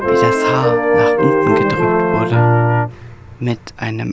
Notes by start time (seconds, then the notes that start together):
0.00 A3 C4 F4 C5
0.32 D#4
0.59 A#3 D4 D5
1.16 D#3 G4 C5
1.47 A3
1.60 G3
1.74 F3 A3 F4
2.30 A#2 D4 A#4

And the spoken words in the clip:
wie das Haar nach unten gedrückt wurde. Mit einem